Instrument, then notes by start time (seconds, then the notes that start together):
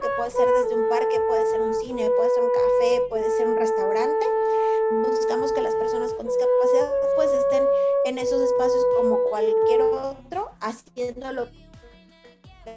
horn
0.00 C#5
0.34 B4
0.62 A4
1.89 B4
3.11 A4
6.24 B4
6.86 C#5
8.15 B4
9.36 A4